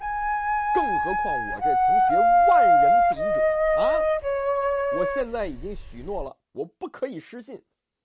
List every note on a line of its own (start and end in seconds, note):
0.00 1.58 G#5
1.59 2.09 F#5
2.09 3.14 F5
3.15 4.21 D#5
4.21 5.26 C#5